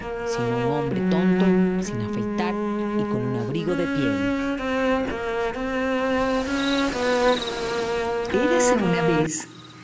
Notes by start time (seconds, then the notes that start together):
0.00 A#3
0.91 F#3
1.84 G#3
3.68 C#4
4.58 C4
5.10 A#3
5.54 C4
6.46 C#4
6.92 B3
7.37 A#3
8.32 B3
8.79 A#3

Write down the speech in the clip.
sino un hombre tonto, sin afeitar y con un abrigo de piel. Érase una vez,